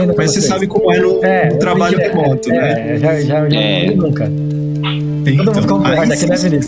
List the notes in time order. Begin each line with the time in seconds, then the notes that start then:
0.00 G#3
0.71 A3
2.81 D3
5.60 D4